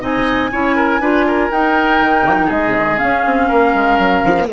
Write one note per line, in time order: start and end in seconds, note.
0.00 0.51 C4
0.00 0.50 D#4
0.00 0.50 D#5
0.00 1.51 G#5
0.51 0.99 C#4
0.51 1.01 E4
0.51 0.75 C#5
0.75 1.00 A#4
0.99 1.49 D4
0.99 1.50 F4
0.99 1.25 B4
1.27 2.46 A#4
1.51 2.00 D#4
1.51 2.97 D#4
1.51 2.50 G5
2.00 2.49 D#3
2.46 2.99 G#3
2.46 3.45 G#4
2.46 2.98 D#5
2.97 4.46 C#4
2.97 3.25 C#4
2.97 4.46 F5
3.25 3.50 C4
3.48 3.74 A#3
3.48 4.46 A#4
3.74 3.98 G#3
3.98 4.23 F#3
4.23 4.46 F3